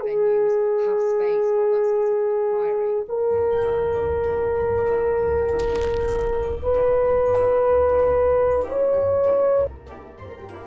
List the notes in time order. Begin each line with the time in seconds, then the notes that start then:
0.00 G#4
3.08 A#4
6.62 B4
8.68 C#5